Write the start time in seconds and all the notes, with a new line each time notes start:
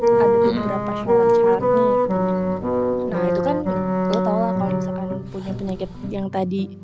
0.00 A#3
0.54 G#3
1.06 A#3
1.59 B3
2.07 F#3
2.59 B2
3.10 F3
3.64 F#3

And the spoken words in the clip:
ada Hmm. beberapa syarat-syarat nih. Nah itu kan lo tau lah kalau misalkan punya penyakit yang tadi